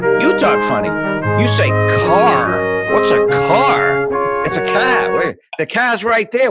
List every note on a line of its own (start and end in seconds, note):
0.00 0.43 G3
0.00 0.41 A#3
0.00 1.63 D#4
0.00 0.41 A#4
0.41 0.82 G#3
0.41 1.01 G#3
0.41 0.82 C5
0.82 1.23 D#3
0.82 1.22 A#4
1.01 1.22 G3
1.22 2.01 G#2
1.22 1.61 G#3
1.22 1.42 C5
1.44 1.65 C#5
1.61 2.02 C4
1.61 2.46 G#4
1.68 2.06 D#5
2.01 2.42 F3
2.01 2.85 C#4
2.01 2.46 C#5
2.45 2.86 F#3
2.45 2.86 A#4
2.45 3.27 D#5
2.86 3.28 G#3
2.86 3.28 C4
2.86 4.49 G#4
3.28 4.09 C#3
3.28 4.10 C#4
3.28 4.09 F5
4.09 4.49 C#4
4.09 4.49 F4
4.09 5.30 C#5
4.49 5.30 F#3
4.49 5.30 F#4
4.49 5.30 A#4